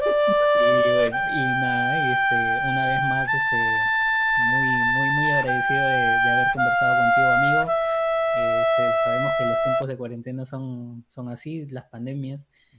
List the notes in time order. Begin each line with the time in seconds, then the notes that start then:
0.00 D5
1.11 G5
3.26 A5
5.46 G5
6.56 F5
7.66 E5